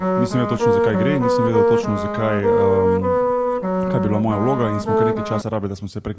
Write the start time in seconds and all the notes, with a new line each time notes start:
0.00 F#3
0.29 G#3
0.58 A#3
0.92 F#3
1.19 B3
1.52 A#3
1.82 G#3
2.42 A#3
3.00 B3
3.61 F#3
4.28 G#3
4.85 A3
5.14 G#3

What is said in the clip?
nisem vedel točno, zakaj gre, nisem vedel točno, zakaj. Um, kaj bi bila moja vloga, in smo kar nekaj časa rabili, da smo se prek